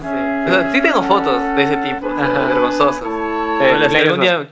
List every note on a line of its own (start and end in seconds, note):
0.00 1.99 C#4
0.00 2.00 C#4
0.00 1.01 G#4
0.00 0.99 E5
0.99 2.01 A4
0.99 1.99 F#5
1.99 3.00 B3
1.99 2.99 D4
1.99 3.01 B4
1.99 3.02 G#5
3.00 3.99 A3
3.00 3.99 E4
3.00 3.99 C#5
3.00 3.99 A5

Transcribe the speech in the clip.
Sí. O sea, sí tengo fotos de ese tipo, o sea, vergonzosas. Pero No, las- cumpleaños algún no.